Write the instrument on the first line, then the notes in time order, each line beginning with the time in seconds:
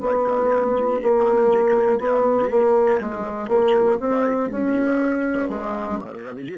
bassoon
0.00 B3
1.02 A#3
1.99 B3
2.50 A#3
3.00 G#3
3.48 A#3
4.00 C4
4.50 C#4
5.49 G#3